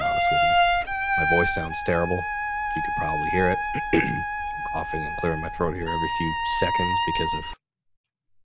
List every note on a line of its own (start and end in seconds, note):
0.00 0.83 F5
0.86 1.69 G5
1.69 5.86 G#5
5.86 7.53 A#5